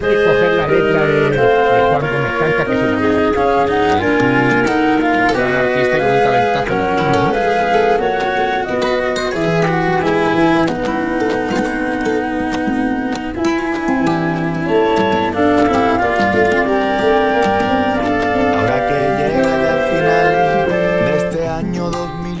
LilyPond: <<
  \new Staff \with { instrumentName = "flute" } { \time 4/4 \tempo 4 = 90 dis''2 f''4 cis''4 | dis''4 f''8 fis''8 gis''4 fis''8 f''8 | dis''4 f''4 fis''4 f''4 | fis''4 dis''4 e''8 fis''8 gis''4 |
fis''1 | gis''2 a''4 f''4~ | f''4 g''2 f''4~ | f''4 e''4 f''4 d''4 | }
  \new Staff \with { instrumentName = "clarinet" } { \time 4/4 c''4 ais'4 c''4 ais'4~ | ais'8 gis'4. ais'2 | b'2 ais'4 b'4 | cis''4 b'2.~ |
b'1~ | b'2 cis''4 a'4 | d''1~ | d''4 c''2. | }
  \new Staff \with { instrumentName = "cello" } { \time 4/4 gis'4 dis'8 d'8 c'4 f'4 | dis'4 cis'8 dis'8 f'4 dis'8 f'8 | fis'4 gis'4 cis'4 gis'4 | fis'2 gis'8 fis'8 e'4 |
dis'1 | e'2. d'8 e'8 | f'4 ais'2 a'4 | g'2 f'8 g'8 a'4 | }
  \new Staff \with { instrumentName = "tuba" } { \time 4/4 gis4 g4 a4 ais4 | c'4 cis'4 d'4 dis'4 | b4 gis4 fis4 gis4 | ais4 b4 e4 gis8 e8 |
b1 | e'4 e4 a4 d'8 c'8 | ais8 a8 g8 a8 ais8 c'8 d'8 c'8 | b8 g8 c'8 b8 a4 f4 | }
>>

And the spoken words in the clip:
que coger la letra de, de Juan Gómez Canca, que es una maravilla. Sí. Otro gran artista y con un talentazo enorme. Ahora que llega ya el final de este año dos mil